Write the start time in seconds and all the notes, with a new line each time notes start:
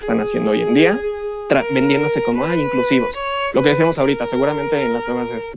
0.01 G#4
1.57 A#4
2.34 B4
3.14 C#5
3.55 B4
3.97 A#4